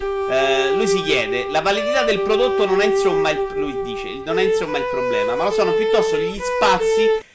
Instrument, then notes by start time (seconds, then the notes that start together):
violin
0.00 G4
1.72 D5
2.14 G4
4.27 A4
4.66 B4
5.49 A4
6.38 B4
6.78 A4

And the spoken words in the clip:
Eh, lui si chiede, la validità del prodotto non è il, lui dice, non è insomma il problema, ma lo sono piuttosto gli spazi